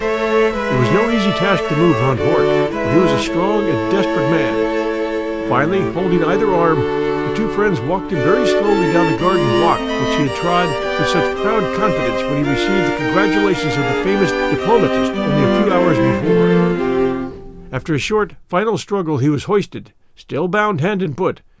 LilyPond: <<
  \new Staff \with { instrumentName = "violin" } { \time 4/4 \tempo 4 = 111 e''1 | d''4 e''4 cis''2~ | cis''2. a'4~ | a'2. d''4 |
a''4 ais''4~ ais''16 b''8. ais''4 | g''4 dis''2 f''4 | g''4 f''4 g''4 dis''4 | d''4 c''4 a'4 g'4 | }
  \new Staff \with { instrumentName = "violin" } { \time 4/4 cis''4 b'8 cis''8 d''4 cis''4 | a'4 b'4 a'2~ | a'2~ a'8 g'8 fis'4~ | fis'2. a'4~ |
a'4 d''4 dis''4 d''4~ | d''4 c''2 ais'4~ | ais'4. gis'8 g'2~ | g'8 f'8 e'4 f'2 | }
  \new Staff \with { instrumentName = "viola" } { \time 4/4 a'4 b'4 a'4. g'8 | fis'4 e'2.~ | e'2. d'4~ | d'2. fis'4 |
e'4 f'4 c'4 g'4~ | g'2. f'4 | dis'4 d'2 c'4 | b4 c'8 e'8 a8 ais8 c'4 | }
  \new Staff \with { instrumentName = "cello" } { \time 4/4 a4 gis4 a2 | d4 gis4 a2~ | a2 a,4 d4~ | d2. d'4 |
cis'4 gis4 a4 ais4 | b4 c'2 d'4 | dis'4 ais4 b4 c'4 | g4 a8 g8 f4 c4 | }
>>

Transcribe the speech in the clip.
It was no easy task to move von Bork, for he was a strong and desperate man. Finally, holding either arm, the two friends walked him very slowly down the garden walk which he had trod with such proud confidence when he received the congratulations of the famous diplomatist only a few hours before. After a short, final struggle, he was hoisted, still bound hand and foot,